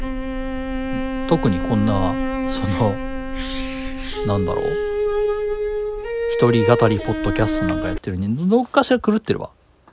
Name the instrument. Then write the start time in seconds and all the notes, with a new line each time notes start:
viola
0.00 C4
4.12 G#4
6.04 A#4
6.98 D#4